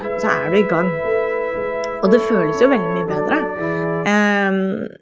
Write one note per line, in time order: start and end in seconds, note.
0.00 1.02 G#3
0.00 3.06 E4
0.00 2.02 B4
0.00 2.05 E5
1.02 1.53 A3
1.54 2.05 G#3
2.02 2.54 A3
2.02 3.55 A4
2.02 3.07 C#5
2.54 3.05 C#4
3.06 3.57 F#3
3.06 3.57 D4
3.06 4.06 D5
3.56 4.06 E3
3.56 4.06 E4
3.56 4.06 G#4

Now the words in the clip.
Og så er du i gang. Og det føles jo veldig mye bedre um,